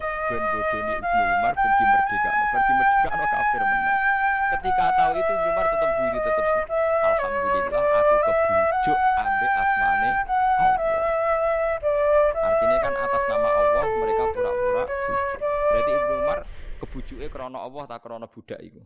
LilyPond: \new Staff \with { instrumentName = "flute" } { \time 4/4 \tempo 4 = 117 dis''2 f''4 g''4 | gis''4 g''4 gis''4 g''4~ | g''4 fis''4 e''2 | dis''4 e''4 cis''4 d''4 |
e''4 fis''4 g''2 | fis''4 e''2 d''4 | e''4 cis''4 d''4 a'4 | b'4 cis''4 d''2 | }